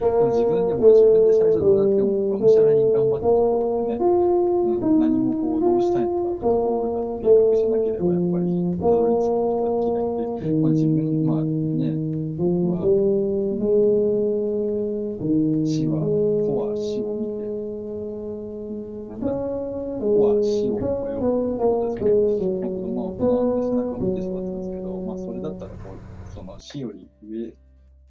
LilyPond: \new Staff \with { instrumentName = "tuba" } { \time 4/4 \tempo 4 = 75 ais4 a4 g4 a4 | ais4 f'4 dis'4 f'4 | ais4 a4 f4 ais4~ | ais4 dis2~ dis8 f8 |
g4 gis2 dis4 | gis1 | cis'4 gis4 cis'8 b8 ais8 gis8 | fis4 b4 fis2 | }